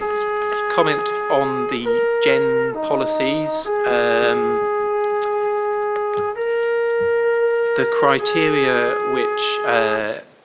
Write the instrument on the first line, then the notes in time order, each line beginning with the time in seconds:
trombone
0.00 G#4
1.84 A#4
2.74 D#4
3.64 G#4
6.35 A#4
8.18 G#4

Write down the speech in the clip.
comment on the gen policies. Um, the criteria which uh,